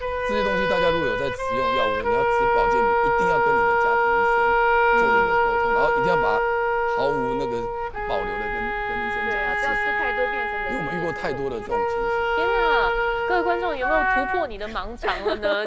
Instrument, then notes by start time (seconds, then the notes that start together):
oboe
0.00 B4
1.37 C5
2.03 A#4
7.93 G#4
11.69 A#4
13.80 F#4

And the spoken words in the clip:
这些东西，大家如果有在使用药物的时候，你要吃保健品，一定要跟你的家庭医生做一个沟通，然后一定要把毫无那个。保留的跟跟医生讲，对啊，不要吃太多变成没。因为我们遇过太多的这种情形。天哪，各位观众有没有突破你的盲肠了呢？